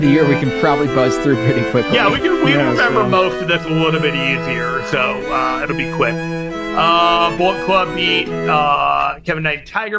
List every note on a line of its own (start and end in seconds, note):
0.00 0.43 E3
0.00 0.21 E4
0.00 0.44 B4
0.00 0.43 G5
0.21 0.43 D4
0.43 0.66 A3
0.43 0.64 C4
0.43 0.83 A4
0.43 0.85 F#5
0.64 0.88 B3
0.64 0.86 D4
0.83 1.07 C4
0.83 1.74 E4
0.83 1.26 G4
0.83 1.29 E5
1.07 1.29 B3
1.30 1.74 A3
1.30 1.73 C5
1.30 1.75 F#5
1.73 2.17 B3
1.73 2.19 D4
1.73 2.17 D5
1.73 2.18 G5
2.17 2.57 C4
2.17 2.61 E4
2.17 2.60 G4
2.17 3.05 E5
2.57 3.00 A3
2.57 3.48 F#4
2.57 3.05 C5
3.02 3.46 B3
3.02 6.95 B4
3.02 3.49 D#5
3.49 4.78 E3
3.49 5.22 G#4
3.49 5.21 E5
4.78 5.21 G#3
5.21 5.64 B3
5.21 5.65 D#4
5.21 5.64 F#5
5.66 6.53 E3
5.66 7.81 E4
5.66 6.50 G#5
6.50 6.93 G#3
6.50 6.93 E5
6.93 7.37 A3
6.93 7.39 C#5
6.93 7.19 F#5
7.19 7.28 G#5
7.28 7.38 A5
7.38 7.82 B3
7.38 8.04 B4
7.38 7.82 G#5
7.81 8.26 B2
7.81 8.24 D#4
7.81 8.28 F#5
8.05 8.25 A4
8.24 8.70 E3
8.24 8.68 B3
8.24 8.68 G#4
8.30 8.74 E5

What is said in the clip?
the year we can probably buzz through pretty quickly. Yeah, we can we Yes, remember um, most of this a little bit easier, so uh, it'll be quick. Uh, Bullet Club beat uh, Kevin Knight Tiger